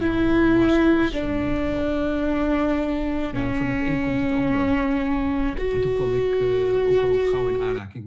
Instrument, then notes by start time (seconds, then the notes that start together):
viola
0.00 E4
1.13 D4
3.33 C#4
5.58 F#4